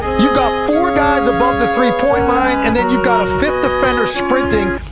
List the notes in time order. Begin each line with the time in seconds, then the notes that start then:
0.00 C4 G#4 D#5 G#5
0.71 C#4 C#5 F5
1.73 B3
2.07 A#3 C#4 F#5
2.41 G#3 B4 G#5
2.74 F#3 F#4 A#4 A#5
3.44 B3 D#5 G#5
4.13 C#4 F4 C#5
4.47 G#4